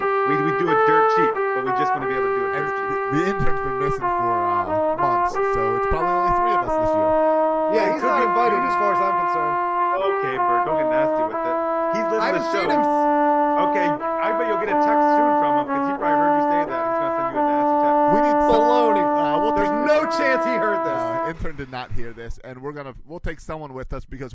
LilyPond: \new Staff \with { instrumentName = "trombone" } { \time 4/4 \tempo 4 = 90 g'4 a'4 g'8 fis'8 g'4~ | g'2 f'4 dis'8 f'8 | g'4 f'4 dis'2 | f'2. g'8 f'8 |
dis'4 e'2 d'4~ | d'4 e'4 d'4. cis'8 | d'4 e'4 d'2~ | d'2 e'2 | }